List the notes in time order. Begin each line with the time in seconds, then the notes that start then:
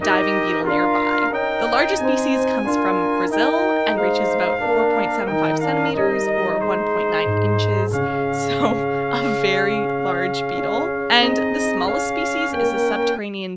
0.00 D#4 G4 A#4 D#5
0.64 D4 F4 F5
1.30 C#4 D#4 G5
1.97 C4 C5 G#5
2.64 D4 F4 A#4
3.29 D#4 G5
3.93 G#3 C5 F5
4.58 A#3 D4 A#4
5.26 D#3 D#4 G5
5.60 D4 F5
5.92 G3 D#4 D#5
6.60 G#3 G#4 C5
7.25 G#2
7.91 C#3 C#4 F5
10.55 C#4
11.19 C4 D#4 D#5
11.86 C#4 F5
12.53 A#3 A#4 G5